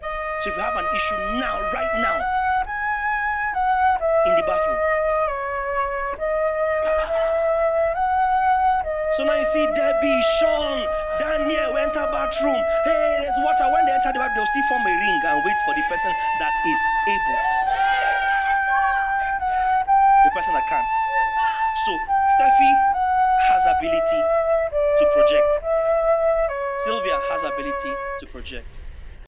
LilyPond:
\new Staff \with { instrumentName = "flute" } { \time 4/4 \tempo 4 = 68 dis''2 e''8 fis''8 gis''4 | fis''8 e''8 dis''4 cis''4 dis''4 | e''4 fis''4 dis''4 e''4 | dis''2 e''4 fis''4 |
gis''2 a''2 | g''2 fis''8 g''8 a''4~ | a''4 g''4 fis''4 e''4 | d''4 e''4 cis''2 | }